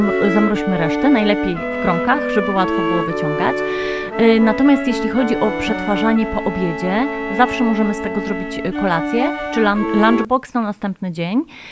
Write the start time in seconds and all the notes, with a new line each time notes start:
0.00 C#4 F#4 A4 E5
0.25 E4
0.52 D4 F#5
1.51 G#3 B3 B4 E5
2.08 D5
2.56 A3 E4 A4 C#5
3.07 D3 F#4 D5
4.08 A3 C#4 E5
4.38 B3
4.61 C#4
4.86 A3
5.13 D3 D4 F#5
5.41 E3
5.65 F#3
5.91 D3
6.15 A3 C#4 E5
8.70 D4 F#5
9.74 A3 E4 C#5
10.02 G4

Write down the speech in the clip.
zamroźmy resztę, najlepiej w kromkach, żeby łatwo było wyciągać. Y, natomiast jeśli chodzi o przetwarzanie po obiedzie, zawsze możemy z tego zrobić y, kolację, czy lunchbox na następny dzień.